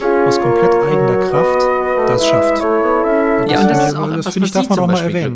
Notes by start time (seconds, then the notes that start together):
0.00 C#4 F4 G#4 C#5
0.42 A#3 A#4
0.87 F#3 F#4
1.30 B3 B4 D#5
1.96 A3
2.17 G#3 E4 E5
2.60 A3 A4 C#5
2.81 B3
3.03 C#4 E5
3.46 D4 F#5
3.68 C#4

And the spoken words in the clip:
aus komplett eigener Kraft, das schafft. Und ja, und das ist auch etwas, was, was darf man auch mal erwähnen.